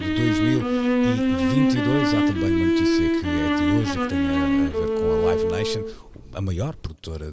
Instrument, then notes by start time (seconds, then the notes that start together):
viola
0.00 D#4
0.60 B3
1.15 C4
1.75 D4
2.34 E4
3.24 D4
3.83 C#4
3.95 B3
4.09 C#4
4.72 A3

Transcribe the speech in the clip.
de 2022. Há também uma notícia que é de hoje e que tem a, a ver com a Live Nation, a maior produtora